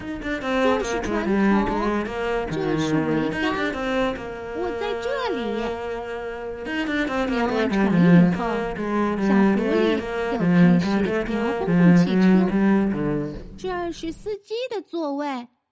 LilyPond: \new Staff \with { instrumentName = "cello" } { \time 4/4 \tempo 4 = 144 dis'8 d'8 c'4 ais8 gis8 g4 | gis4 ais4 dis2 | dis'8 d'8 c'4 ais2~ | ais1 |
dis'8 d'8 c'8 ais8 a8 g8 f4 | ais4 gis4 g4 a4 | ais4 f4 g8 a8 ais4 | f4 fis4 g4 d4 | }